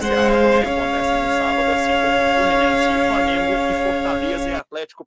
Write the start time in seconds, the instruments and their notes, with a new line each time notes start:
0.00 cello G#3, viola G#4, violin C5 F#5
0.33 violin F5
0.64 cello C#4, violin C#5